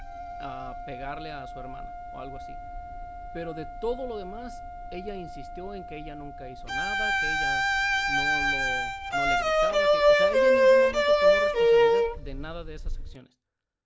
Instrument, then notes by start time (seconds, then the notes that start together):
violin
0.00 F5
6.68 G5
9.12 F5
9.41 D#5
9.72 D5
10.32 C5
10.93 D5
11.53 A#4